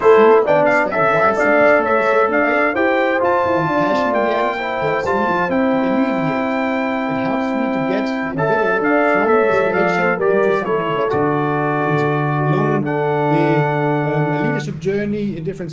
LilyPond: <<
  \new Staff \with { instrumentName = "trumpet" } { \time 4/4 \tempo 4 = 131 c''4 g''8 f''8 e''4 f''4 | e''4 f''4 g''4 a''4~ | a''4 g''2 a''4 | g''1~ |
g''2~ g''16 a''4 f''8.~ | f''16 e''4 f''4 d''4 cis''8.~ | cis''16 d''2.~ d''8. | fis''1 | }
  \new Staff \with { instrumentName = "horn" } { \time 4/4 a'4 d''4 e''4 d''4 | cis''4 d''4 c''2 | d''2 c''2~ | c''1~ |
c''2~ c''16 e''4 d''8.~ | d''16 cis''4 d''8 c''8 ais'4 a'8.~ | a'2. fis'4 | a'1 | }
  \new Staff \with { instrumentName = "trombone" } { \time 4/4 e'4 d'4 a'2~ | a'2 g'4 f'4~ | f'2 e'4 f'4 | e'1~ |
e'2~ e'16 a'4.~ a'16~ | a'2~ a'16 g'4 e'8.~ | e'16 fis'2.~ fis'8. | d'1 | }
  \new Staff \with { instrumentName = "tuba" } { \time 4/4 a4 b4 cis'4 d'4 | a4 d'4 e'4 f'8 e'8 | d'8 c'8 ais4. a8 g8 f8 | c'1~ |
c'2~ c'16 cis'4 d'8.~ | d'16 a8 g8 f4 g4 a8.~ | a16 d2.~ d8.~ | d1 | }
>>